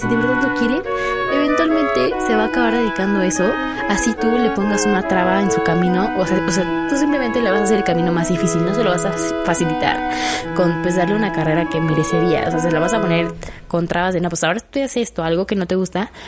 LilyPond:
<<
  \new Staff \with { instrumentName = "flute" } { \time 4/4 \tempo 4 = 144 b'2 cis''4 dis''4 | e''4 fis''4 gis''8 fis''16 gis''4~ gis''16~ | gis''2 fis''4 gis''8 fis''8 | e''4 fis''2 gis''4~ |
gis''2 fis''4. e''8~ | e''2. fis''4~ | fis''4 gis''2.~ | gis''4 fis''4. e''4. | }
  \new Staff \with { instrumentName = "oboe" } { \time 4/4 fis'2 cis''4. d''8 | cis''4 b'2. | dis''4 gis'4 cis''4 c''4 | gis'4 cis''4 b'2~ |
b'4 cis''2 b'4~ | b'1~ | b'1 | cis''2 b'2 | }
  \new Staff \with { instrumentName = "clarinet" } { \time 4/4 d'2 fis'4. b'8 | gis'4 fis'4 e'2 | dis'4 e'4 dis'8 cis'8 dis'4 | e'2 dis'4 e'4~ |
e'2. dis'4 | gis'2. dis'4~ | dis'4 e'2.~ | e'2 dis'4 gis'4 | }
  \new Staff \with { instrumentName = "tuba" } { \time 4/4 b,4 b4 ais4 b4 | cis'4 dis'4 e'4. dis'8 | cis'8 c'8 cis'8 b8 a4 gis4 | cis'8 b8 a4 b4 e4 |
e'8 dis'8 cis'8 b8 a4 b4 | e2 e'4 b4~ | b4 e2 e'8 dis'8 | cis'8 b8 a4 b4 e4 | }
>>